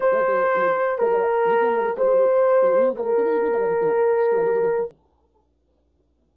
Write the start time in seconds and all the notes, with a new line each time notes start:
0.00 C5
0.98 A#4
1.97 C5
2.96 A#4